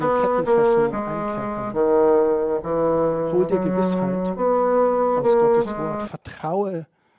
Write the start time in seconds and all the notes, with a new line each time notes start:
0.00 B3
0.45 A#3
0.91 G#3
1.73 D#3
2.62 E3
3.49 F#3
4.36 B3
5.22 A#3
5.64 G#3